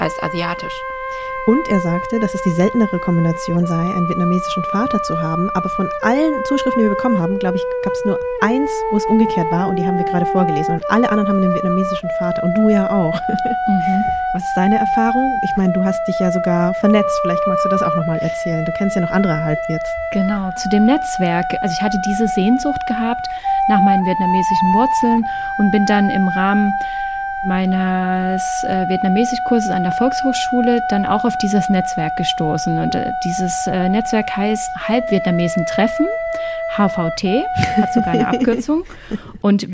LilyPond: \new Staff \with { instrumentName = "flute" } { \time 4/4 \tempo 4 = 50 c''2. d''4~ | d''4 c''4 b'4 a'4 | g'4 d''4 e''4 fis''4 | g''4 e''4 d''4 e''4~ |
e''4 fis''2~ fis''8 g''8 | a''4 g''2 fis''4~ | fis''1~ | fis''4 e''2 fis''4 | }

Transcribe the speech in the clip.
als asiatisch. Und er sagte, dass es die seltenere Kombination sei, einen vietnamesischen Vater zu haben. Aber von allen Zuschriften, die wir bekommen haben, glaube ich, gab es nur eins, wo es umgekehrt war und die haben wir gerade vorgelesen. Und alle anderen haben einen vietnamesischen Vater und du ja auch. Was ist deine Erfahrung? Ich meine, du hast dich ja sogar vernetzt. Vielleicht magst du das auch nochmal erzählen. Du kennst ja noch andere Halbwirts. Genau, zu dem Netzwerk. Also ich hatte diese Sehnsucht gehabt nach meinen vietnamesischen Wurzeln und bin dann im Rahmen meines äh, Vietnamesischkurses an der Volkshochschule dann auch auf dieses Netzwerk gestoßen. Und äh, dieses äh, Netzwerk heißt Halbvietnamesen Treffen. HVT, hat sogar eine Abkürzung. Und